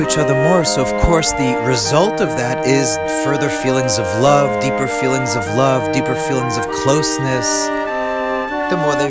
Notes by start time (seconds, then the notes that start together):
0.00 C4 D#4 G4 D#5
0.32 A#3
0.61 G#3 C5 F5
1.22 A#3 D4 A#4
1.84 D#3 D#4 G5
3.05 D#4
3.34 D4
3.64 C4 C5
3.94 A#3
4.26 G#3 F5
4.83 A#3 D4 A#4
5.45 D#3 D#4 G5
6.38 F4
6.65 D#4 G4 A#5
7.27 D4 D#5
7.85 C4 A5
8.48 D4 F#4 D5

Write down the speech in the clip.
each other more, so of course the result of that is further feelings of love, deeper feelings of love, deeper feelings of closeness the more they